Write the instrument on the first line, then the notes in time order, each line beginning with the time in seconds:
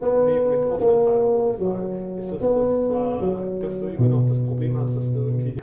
tuba
0.01 B3
0.80 A#3
1.58 F#3
2.40 B3
3.20 F#3
3.97 B2